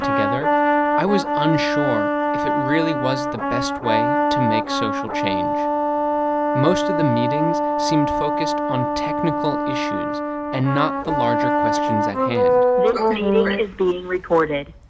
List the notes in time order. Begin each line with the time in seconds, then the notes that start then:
0.00 C#4
0.41 D4
1.08 C#4
1.25 D4
3.39 C#4
3.83 D4
4.65 C#4
5.11 D4
10.63 C#4
11.06 D4
12.13 C4
12.32 B3
12.97 A3
13.18 G3